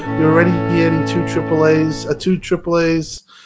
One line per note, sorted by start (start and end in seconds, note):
0.00 2.18 A2
0.00 2.17 E3
0.00 2.18 C#4
0.00 2.14 A4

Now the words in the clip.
You're already adding two AAA's, uh, two AAA's,